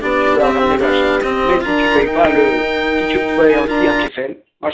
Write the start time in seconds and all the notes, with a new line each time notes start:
0.00 B3 D4 G4 D5
0.38 C4 E5
0.79 B3 D4 F5
1.21 C4 D#5
1.61 D4 F4 A#4 A#5
2.02 D#4 G5
3.48 G#5
3.67 D4 F4 A#5